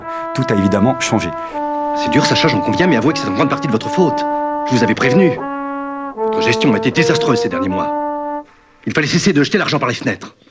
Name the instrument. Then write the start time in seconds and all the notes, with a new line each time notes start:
trombone
0.00 E4
1.51 D4
3.06 C#4
3.80 D4
4.98 B3
5.39 C#4
6.14 A3
6.92 A#3
7.49 C4
7.67 D4